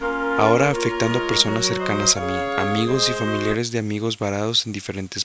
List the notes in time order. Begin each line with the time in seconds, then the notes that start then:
0.00 A#3 C#4 F4 A#4
0.71 F4 A#4 C#5
1.08 G#3
1.42 F#3 F#4
1.78 C5 D#5
2.14 C#3 G#4 C#5 F5
2.86 G#3 C5 D#5
3.21 F#4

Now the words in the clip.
ahora afectando a personas cercanas a mí, amigos y familiares de amigos varados en diferentes